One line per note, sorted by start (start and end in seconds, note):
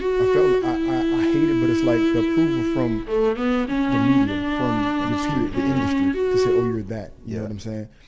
0.00 0.61 F#4
0.62 3.06 E4
3.07 3.36 A3
3.36 3.66 B3
3.68 4.27 C#4
4.27 5.49 D4
5.54 6.14 C#4
6.14 6.75 F#4